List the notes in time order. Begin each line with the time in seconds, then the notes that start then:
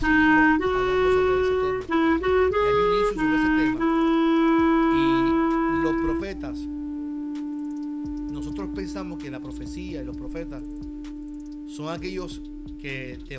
0.01 D#4
0.58 F#4
1.88 E4
2.20 F#4
2.50 G#4
3.15 D#4
3.77 E4
6.25 D4